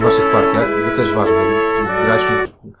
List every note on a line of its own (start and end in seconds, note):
0.00 0.59 A3
0.00 0.64 C#4
0.00 1.22 E4
0.00 0.60 A4
0.59 1.21 G#3
0.59 1.85 E4
0.59 1.22 B4
1.22 1.84 A3
1.22 2.45 A4
1.22 1.87 C#5
1.84 2.45 F#3
1.84 2.45 F#4
1.84 2.45 D5